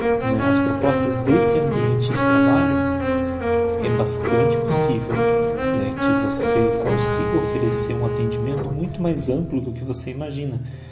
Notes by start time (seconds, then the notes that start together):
0.00 A#3
0.20 C4
0.39 C#4
0.83 C4
1.29 A#3
1.70 G#3
2.15 C#4
3.00 C4
3.40 A#3
3.81 G#3
4.26 A#3
4.69 D#3
5.15 A#3
5.57 C4
5.96 C#4
6.42 A#3
6.87 G#3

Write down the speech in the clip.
né, as propostas desse ambiente de trabalho, é bastante possível né, que você consiga oferecer um atendimento muito mais amplo do que você imagina.